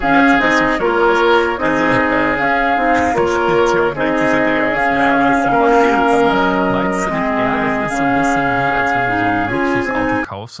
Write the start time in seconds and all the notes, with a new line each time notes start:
0.00 C#4 G#4 F5
0.38 C4 D#4 D#5
0.79 A#3 F4 A#4 C#5
1.57 C4 D#4 G#4 D#5
2.37 C#4 F5
2.76 C4 D#4
3.12 A#3 F4 A#4 C#5
3.94 C4 D#4 G#4 D#5
4.72 C#4 F5
5.50 A#3 A#4
6.31 F#3 D#5
7.08 G#3 C4 G#4
7.89 C#3 C#4 F5
9.07 D#4
9.45 C#4 F4 G#5
9.84 C4
9.90 D#4